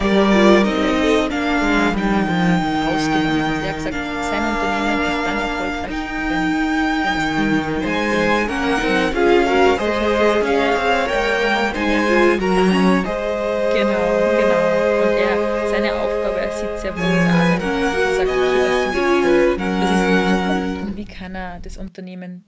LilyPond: <<
  \new Staff \with { instrumentName = "violin" } { \time 4/4 \tempo 4 = 92 d''4 dis''4 f''4 g''4~ | g''2 f''2~ | f''4 g''2. | gis''4 fis''4 f''4 dis''4 |
f''4 g''4 gis''4 ais''4 | dis''1~ | dis''2 gis''4 fis''4 | gis''2 fis''2 | }
  \new Staff \with { instrumentName = "violin" } { \time 4/4 ais'4. a'8 ais'2~ | ais'1~ | ais'1 | c''4 ais'4 gis'8 ais'8 c''4 |
cis''2 c''4 ais'8 cis''8 | c''1~ | c''2 cis''8 b'8 ais'4 | dis''4 cis''8 b'8 ais'2 | }
  \new Staff \with { instrumentName = "viola" } { \time 4/4 g'8 f'8 dis'4 d'4 dis'4~ | dis'2 d'2~ | d'4 dis'2.~ | dis'4 cis'8 dis'8 f'8 fis'8 gis'4~ |
gis'4 ais'4 dis'8 f'8 fis'8 cis'8 | gis'1~ | gis'2. cis'8 fis'8~ | fis'4 f'4 cis'2 | }
  \new Staff \with { instrumentName = "cello" } { \time 4/4 g4 c'4 ais8 gis8 g8 f8 | dis2 ais2~ | ais4 dis'2 dis4 | gis4 ais8 c'8 cis'4 gis4 |
cis'8 c'8 ais4 gis4 fis4 | gis1~ | gis2 f4 ais4 | b4 cis'4 fis2 | }
>>